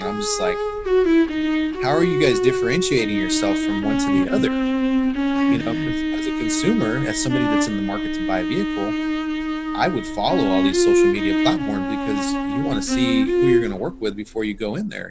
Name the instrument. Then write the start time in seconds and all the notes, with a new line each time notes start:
viola
0.00 G#4
0.85 F#4
1.05 E4
1.29 D#4
1.74 F#4
2.97 D#4
3.82 C#4
4.27 C4
5.14 C#4
5.58 D#4
7.30 D4
7.68 D#4
10.29 C#4
10.72 F4
11.15 D#4
11.57 C#4
12.87 C4
13.26 F4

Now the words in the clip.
And I'm just like, how are you guys differentiating yourself from one to the other? You know, as a consumer, as somebody that's in the market to buy a vehicle, I would follow all these social media platforms because you want to see who you're going to work with before you go in there.